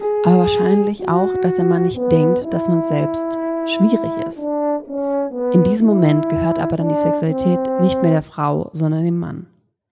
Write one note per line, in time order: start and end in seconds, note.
0.00 0.96 G#4
0.99 1.94 F#4
1.94 2.42 B3
2.42 4.35 E4
4.36 4.84 D4
4.87 5.30 C#4
5.30 5.78 B3
5.80 6.76 E4
6.76 7.24 D4
7.24 8.21 C4